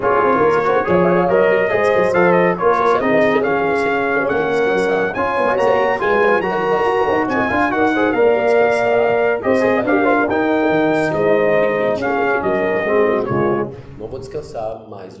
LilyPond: <<
  \new Staff \with { instrumentName = "trumpet" } { \time 4/4 \tempo 4 = 140 cis''2. dis''4~ | dis''4 f''8 dis''8 cis''4 dis''4 | f''2 fis''2 | gis''4 ais''4 gis''4 ais''4~ |
ais''4 gis''4 fis''4 f''4~ | f''2 dis''4 f''4 | g''2 dis''2 | f''4 dis''2 cis''4 | }
  \new Staff \with { instrumentName = "horn" } { \time 4/4 gis'4 ais'8 c''8 cis''2 | c''2 ais'4 gis'4~ | gis'2 ais'2 | cis''2 b'4 ais'4~ |
ais'4 dis''8 f''8 ais'8 c''8 d''4~ | d''2 c''4 ais'4~ | ais'2 c''2 | gis'4 ais'4 gis'8 fis'8 f'4 | }
  \new Staff \with { instrumentName = "trombone" } { \time 4/4 f'4. fis'8 gis'4 ais'4 | gis'4 a'4 f'4 dis'4 | cis'1 | f'4 fis'4 f'4 fis'4~ |
fis'4. f'8 fis'8 gis'8 ais'4~ | ais'2 g'8 gis'8 g'8 f'8 | dis'1 | cis'2 c'4 gis4 | }
  \new Staff \with { instrumentName = "tuba" } { \time 4/4 cis'8 c'8 ais4 f4 fis4 | gis8 fis8 f4 ais4 c'4 | cis'2 ais4 fis4 | cis'8 b8 ais4 gis4 fis4 |
fis'8 dis'8 c'8 d'8 dis'4 ais4~ | ais2 c'4 d'4 | dis'4 dis4 gis2 | cis'4 fis4 gis4 cis4 | }
>>